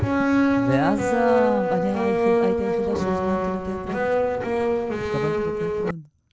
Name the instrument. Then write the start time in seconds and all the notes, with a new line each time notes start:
double bass
0.00 C#4
0.97 B3
1.94 A#3
2.97 F#3
3.93 B3
4.43 A#3
4.90 G#3